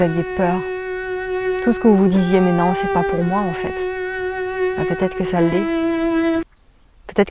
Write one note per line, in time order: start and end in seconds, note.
0.00 2.12 F#4
2.16 3.19 G4
3.19 5.34 F#4
5.35 6.42 E4